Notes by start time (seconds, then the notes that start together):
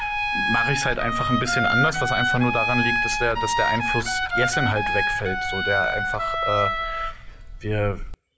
0.00 G#5
0.98 D#5
1.45 F5
1.93 F#5
2.39 G#5
3.35 A#5
3.79 G#5
4.05 F#5
4.30 F5
4.51 F#5
4.74 G#5
5.24 F#5
6.18 E5